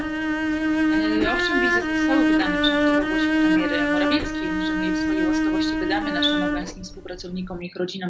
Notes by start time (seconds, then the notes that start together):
0.00 D#4
1.23 F4
1.81 D#4
2.42 D4
3.02 D#4
3.59 D4
4.23 D#4
6.02 D4